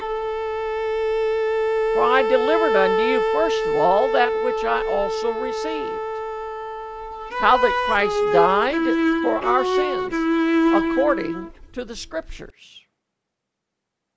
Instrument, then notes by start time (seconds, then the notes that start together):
violin
0.00 A4
7.30 B4
7.99 G#4
8.72 E4
9.42 F#4
10.10 E4